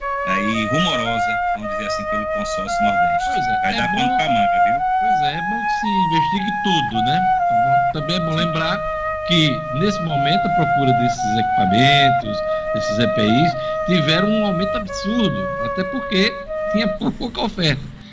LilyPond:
\new Staff \with { instrumentName = "flute" } { \time 4/4 \tempo 4 = 113 cis''4 dis''4 f''4 dis''4~ | dis''4 f''4 fis''4 gis''8 fis''8 | f''4 fis''4 gis''4 ais''4 | gis''4 fis''4 f''4 dis''4~ |
dis''2. f''4~ | f''4 fis''4 f''4 dis''4~ | dis''4 f''8 dis''2~ dis''8 | cis''2. dis''4 | }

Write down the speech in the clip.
aí rumorosa, vamos dizer assim, pelo consórcio Nordeste. Pois é, Vai é dar bom, pano para manga, viu? Pois é, é bom que se investigue tudo, né? Também é bom lembrar que nesse momento a procura desses equipamentos, desses EPIs, tiveram um aumento absurdo, até porque tinha pouca oferta.